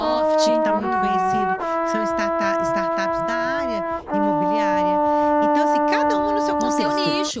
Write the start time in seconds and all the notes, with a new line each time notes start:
0.00 D#4
0.82 F#4
1.60 E4
4.09 D4